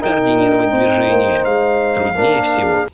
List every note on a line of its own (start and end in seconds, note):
0.00 2.14 D#4
0.00 0.38 D#4
0.00 0.71 A#4
0.00 1.44 G5
0.38 0.71 D4
0.71 1.07 C4
0.71 2.14 C5
1.09 1.45 A#3
1.44 2.15 G#3
1.44 2.87 F5
2.15 2.87 A#3
2.15 2.87 D4
2.15 2.50 A#4
2.54 2.88 G#4